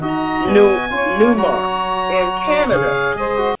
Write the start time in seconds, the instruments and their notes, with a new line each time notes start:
0.00 tuba D#4, trombone F#4, saxophone D#5
0.07 oboe A#5
0.46 tuba B3, oboe G#5
0.90 tuba C#4, trombone F4, saxophone C#5
1.34 tuba F#3, trombone F#4, oboe A#5
2.71 tuba C#3, trombone G#4, oboe F5
3.14 tuba G#3, saxophone C5, oboe D#5
3.37 trombone F#4